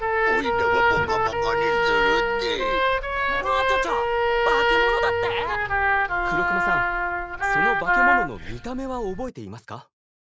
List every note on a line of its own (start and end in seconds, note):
0.00 0.43 A4
0.43 1.07 A#4
1.07 1.29 A4
1.31 2.58 A#4
2.58 3.01 C5
3.02 3.44 C#5
3.44 3.86 C5
3.87 5.48 A#4
5.48 5.68 G#4
5.68 6.08 G4
6.08 7.37 F4
7.39 7.82 G4
7.85 8.28 F4